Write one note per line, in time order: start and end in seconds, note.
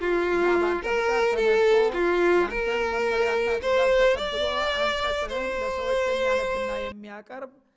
0.00 0.82 F4
0.82 1.36 A#4
1.36 1.91 A4
1.93 2.48 F4
2.49 3.60 A#4
3.62 4.17 C5
4.17 5.28 D5
5.28 6.92 C5